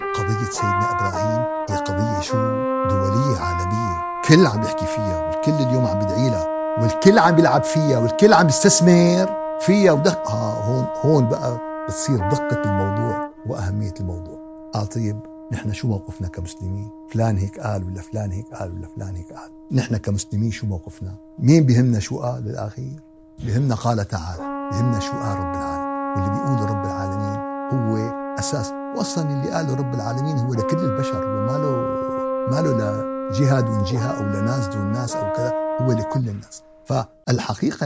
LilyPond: \new Staff \with { instrumentName = "trombone" } { \time 4/4 \tempo 4 = 53 g'8 f'8 dis'8 d'8 c'4 f'4 | dis'1~ | dis'2~ dis'8. d'4 dis'16~ | dis'1~ |
dis'1~ | dis'4. cis'2~ cis'8~ | cis'2. c'4~ | c'2 cis'4 dis'4 | }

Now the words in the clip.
قضية سيدنا إبراهيم هي قضية شو؟ دولية عالمية. كل عم بيحكي فيها والكل اليوم عم بيدعي لها والكل عم بيلعب فيها والكل عم بيستثمر. فيها ودق آه هون هون بقى بتصير دقة الموضوع وأهمية الموضوع. آه طيب نحن شو موقفنا كمسلمين؟ فلان هيك قال ولا فلان هيك قال ولا فلان هيك قال؟ نحن كمسلمين شو موقفنا؟ مين بهمنا شو قال للأخير بهمنا قال تعالى بهمنا شو قال رب العالمين. واللي بيقوله رب العالمين هو أساس واصلا اللي قاله رب العالمين هو لكل البشر وما له ما له لجهه دون جهه أو لناس دون ناس أو كذا هو لكل الناس. فالحقيقة